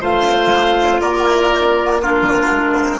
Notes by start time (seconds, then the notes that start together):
0.00 A3 F4 C5 F5
1.00 A#3 A#4 D5
2.01 D4 F4 A#4
2.50 G#3